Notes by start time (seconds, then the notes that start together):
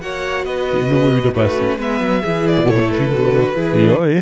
0.00 A#3 F#4 C#5 F#5
0.44 B3 B4 D#5
0.92 B2
1.34 A3 D#4 F#4 B4
1.56 C#4
1.77 G#3 B3 B4 E5
2.00 F#3
2.21 E3 E4 G#4
2.46 D5
2.66 A3 A4 C#5
2.90 B4
3.09 D3 F#4
3.54 E3 E4 G#4
3.80 D4